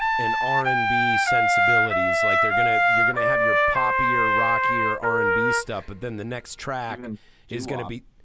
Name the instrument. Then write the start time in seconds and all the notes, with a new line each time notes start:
trumpet
0.00 A5
0.64 G5
1.26 F5
1.89 E5
2.50 F5
3.15 D5
3.75 C5
5.03 A#4